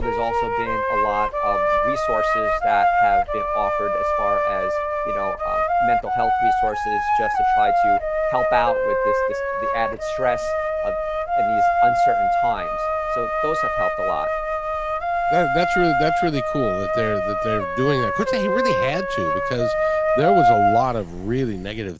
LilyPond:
\new Staff \with { instrumentName = "flute" } { \time 4/4 \tempo 4 = 92 ais'4 c''4 d''4 dis''4 | f''4 d''2.~ | d''16 dis''8 f''8 fis''4 gis''4 fis''8 f''16~ | f''16 dis''4 c''4 cis''4 dis''8.~ |
dis''4~ dis''16 f''2 dis''8.~ | dis''2. f''4~ | f''4 dis''2 cis''4 | c''4 cis''4 dis''4 f''4 | }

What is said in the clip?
there's also been a lot of resources that have been offered as far as you know um, mental health resources just to try to help out with this this the added stress of in these uncertain times. So those have helped a lot. That, that's really that's really cool that they're that they're doing that. Of course, they really had to because there was a lot of really negative